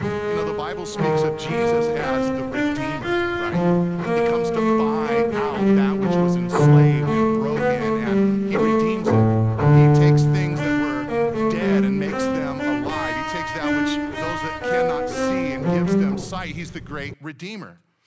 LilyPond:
\new Staff \with { instrumentName = "double bass" } { \time 4/4 \tempo 4 = 119 gis2 dis4 ais4 | c'4 d'8 dis'8 f'4 f4 | ais4 a4 ais8 gis8 g4 | f4 d4 a4 b8 a8 |
g4 a4 a,4 d4~ | d4 d'4 ais8 a8 g4 | c'4 d'8 dis'4. d'4 | dis'4 b4 c'4 f8 g8 | }